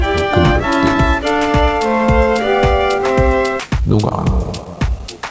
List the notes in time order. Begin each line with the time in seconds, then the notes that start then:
0.00 E4 G4 D5 G5
0.29 D4 F4
0.60 C#4 E4 E5 A5
1.21 D4 A4 D5 F5
1.81 A3 C5
2.40 B3 G4 D5
3.01 C4 C5 E5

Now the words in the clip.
良くなるっていうのがあの